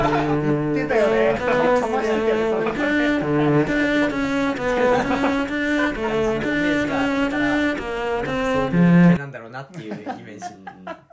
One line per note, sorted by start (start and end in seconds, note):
0.00 0.89 D3
0.89 1.34 A3
1.39 1.83 B3
1.83 2.74 A3
2.76 3.21 D4
3.21 3.67 D3
3.67 4.10 D4
4.10 4.56 C#4
4.57 5.02 B3
5.02 5.48 C#4
5.48 5.94 D4
5.95 6.41 A3
6.44 6.87 D4
6.87 7.31 C#4
7.31 7.76 D4
7.78 8.24 A#3
8.25 8.71 C4
8.71 9.17 F3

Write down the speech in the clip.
言ってたよね。かかましてたよね、それでね。ヘビメタ結構いいっすみたいな感じのイメージがあったからまあなんかそういう系なんだろうなっていうイメージ。